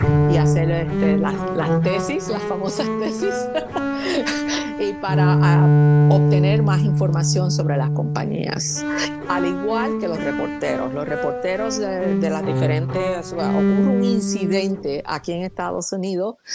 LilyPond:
\new Staff \with { instrumentName = "double bass" } { \time 4/4 \tempo 4 = 130 d2 g4 fis8 e8 | fis4 gis4 a4 b4 | cis'4 d'2 d4~ | d1~ |
d2. d'4 | cis'4 a4 d'4 c'4 | b4 c'4 g4 c4 | fis4 g2. | }